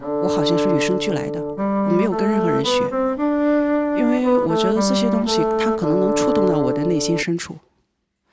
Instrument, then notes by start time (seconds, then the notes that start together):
bassoon
0.00 D3
1.56 G3
2.10 A3
2.63 B3
2.90 C4
3.16 D4
4.23 B3
4.47 A3
4.74 G3
5.25 A3
5.80 D3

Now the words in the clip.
我好像是与生俱来的。我没有跟任何人学，因为我觉得这些东西它可能能触动到我的内心深处。